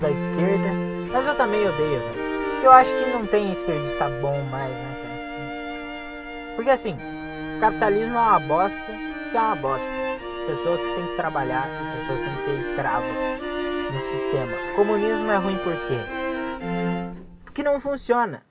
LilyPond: <<
  \new Staff \with { instrumentName = "violin" } { \time 4/4 \tempo 4 = 112 c''2 d''2 | ais'4 c''4 d''2 | f''1~ | f''4 g''2.~ |
g''2 a''4 ais''4~ | ais''4 g''2. | a''4 ais''2 a''4~ | a''4 g''2 f''4 | }
  \new Staff \with { instrumentName = "violin" } { \time 4/4 a'2 ais'2 | g'4 a'4 ais'2~ | ais'1~ | ais'1~ |
ais'2 c''4 d''4~ | d''4 ais'2. | c''4 d''4 c''2 | d''2 c''8 ais'8 a'4 | }
  \new Staff \with { instrumentName = "viola" } { \time 4/4 f'1 | dis'2 f'2 | d'1~ | d'4 dis'2.~ |
dis'2. f'4~ | f'4 dis'4. f'8 g'8 f'8 | dis'4 f'4 g'4 f'4~ | f'2 e'4 c'4 | }
  \new Staff \with { instrumentName = "cello" } { \time 4/4 f2 ais4 ais,4 | dis'8 d'8 c'4 ais2~ | ais1~ | ais4 dis2. |
dis'4 d'4 c'4 ais4~ | ais4 dis2 dis'8 d'8 | c'4 d'4 e'4 f'8 e'8 | d'8 c'8 ais4 c'4 f4 | }
>>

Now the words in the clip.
da esquerda. Mas eu também odeio, cara. Porque eu acho que não tem esquerdista bom mais, né, cara? Porque assim, capitalismo é uma bosta, porque é uma bosta pessoas têm que trabalhar e pessoas têm que ser escravas no sistema. Comunismo é ruim por quê? Porque não funciona.